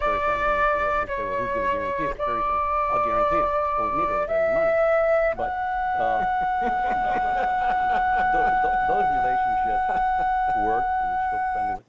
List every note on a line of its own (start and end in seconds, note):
0.00 1.07 D5
1.07 2.14 C#5
2.17 4.27 D5
4.27 5.34 E5
5.34 11.77 F#5